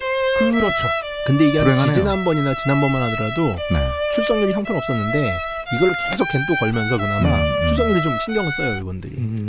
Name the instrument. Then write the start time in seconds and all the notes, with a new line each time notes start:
violin
0.00 C5
0.52 E5
1.02 D5
2.11 E5
3.56 D5
4.64 E5
5.65 F5
6.19 G5
6.73 F#5
6.98 E5
7.24 D5
7.76 E5
8.28 F#5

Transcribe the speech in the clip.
그렇죠. 근데 이게 한 불행하네요. 지지난번이나 지난번만 하더라도 네. 출석률이 형편없었는데 이걸로 계속 겐또 걸면서 그나마 음, 음. 출석률이 좀 신경을 써요 의원들이.